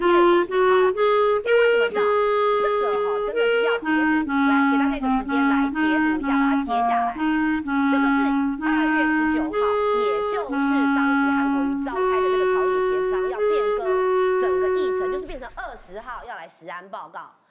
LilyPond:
\new Staff \with { instrumentName = "clarinet" } { \time 4/4 \tempo 4 = 126 f'4 fis'4 gis'4 ais'4 | gis'2. ais'4 | dis'4 cis'4. c'8 cis'4 | dis'4 cis'4 ais4 dis'4 |
cis'2 dis'2 | gis'2 cis'2~ | cis'4 fis'2. | gis'4 fis'2. | }